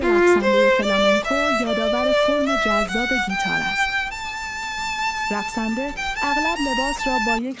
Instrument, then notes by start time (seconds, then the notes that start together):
violin
0.01 F4
0.41 C5
0.82 D5
1.24 E5
1.66 D5
2.46 E5
2.88 F#5
3.29 G5
4.10 A5
5.96 G5
6.15 A5
6.55 A#5
6.98 A5